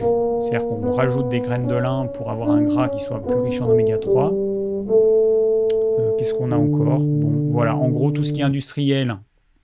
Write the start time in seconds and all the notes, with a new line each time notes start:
0.00 A#3
0.82 B3
1.63 C#4
2.44 D4
2.82 C#4
3.26 B3
3.63 A3
4.05 G3
4.88 A3
6.48 D3